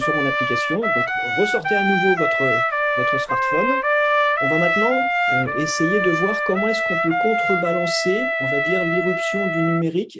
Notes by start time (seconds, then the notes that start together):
0.00 D5
0.82 E5
1.06 F#5
1.64 G5
2.17 E5
2.71 D5
3.28 C5
3.82 D5
4.36 E5
4.90 F5
5.46 D5
6.54 E5
7.10 F5
7.64 E5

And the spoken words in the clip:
sur mon application. Donc, ressortez à nouveau votre smartphone. On va maintenant euh, essayer de voir comment est-ce qu'on peut contrebalancer, on va dire, l'irruption du numérique